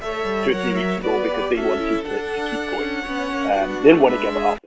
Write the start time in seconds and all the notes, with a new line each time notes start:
0.00 A3 A4 C#5 E5
0.24 G3
0.49 F#3 A#4 F#5
0.74 E5
1.01 B3 F#4 B4 D5
1.29 G4
1.52 C#4 F#4 A4 E5
1.79 E4
2.03 D4 F#5
2.78 C#4
3.02 B3 C#4 C#5
3.32 A#3
3.52 D4 F#4
3.59 B3
3.82 A3
4.06 G#3 B4 E5
4.33 G#4